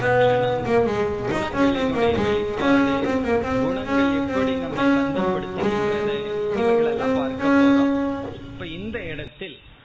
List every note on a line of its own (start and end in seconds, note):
0.00 0.64 B3
0.65 0.86 A#3
0.86 1.29 G#3
1.31 1.52 D#4
1.53 1.74 C#4
1.74 1.93 C4
1.93 2.15 A#3
2.16 2.59 G#3
2.60 3.03 C#4
3.04 3.24 C4
3.24 3.42 A#3
3.42 3.85 C4
3.85 4.28 C#4
4.28 4.71 C4
4.76 5.15 C#4
5.15 5.58 F#3
5.61 6.56 G#3
6.56 6.98 A#3
6.98 7.38 C4
7.38 8.24 C#4